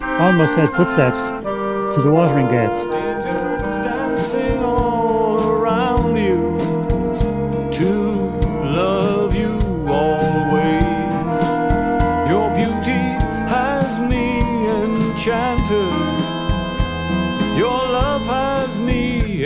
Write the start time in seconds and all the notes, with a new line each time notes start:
0.00 C4 D#4 G4 C5
0.36 A#3 D4
0.71 A3 C4 F4
1.42 G3 G4 A#4 D5
2.12 D3 F4 F5
2.86 D#3 G5
3.22 F3 D#4
3.40 D4
3.59 G3 D#4
3.92 D#3
4.27 A#3 D4 F5
9.82 D#3 D#4 G5
10.55 G3
11.24 A#3 D4 F5
12.67 D#4 G5
14.12 G3 A#5
14.79 G#3 C5 G#5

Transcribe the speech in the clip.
almost said footsteps, to the watering gates. Angels dancing all around you to love you always. Your beauty has me enchanted. Your love has me